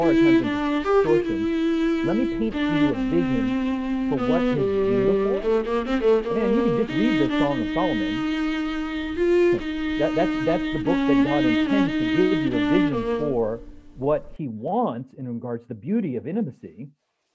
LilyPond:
\new Staff \with { instrumentName = "viola" } { \time 4/4 \tempo 4 = 144 e'4 d'4 g'8 f'8 e'4~ | e'2 d'4 c'4~ | c'2 b4 g4~ | g4 a8 ais8 c'8 a8 ais4~ |
ais8 dis'4 d'8 dis'2~ | dis'2 f'4 dis'4~ | dis'2 cis'4 dis'4 | cis'8 dis'4. d'4 ais4 | }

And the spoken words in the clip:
our times in distortions let me paint for you a vision for what is beautiful I mean, you can just read the Song of Solomon. That, that's that's the book that God intends to give you a vision for what He wants in regards to the beauty of intimacy,